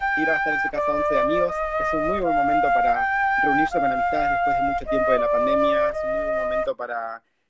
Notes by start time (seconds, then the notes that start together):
0.00 G5
0.74 D5
1.46 D#5
2.23 F5
2.94 G5
3.70 F5
4.85 D#5
5.17 D5
5.92 D#5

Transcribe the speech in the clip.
Libra va a estar en su casa 11 de amigos. Es un muy buen momento para reunirse con amistades después de mucho tiempo de la pandemia, es un muy buen momento para